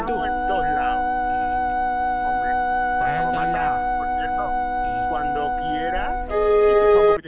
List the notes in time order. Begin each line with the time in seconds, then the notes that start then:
0.00 B3 D#4 B4 F#5
6.28 G#4 D#5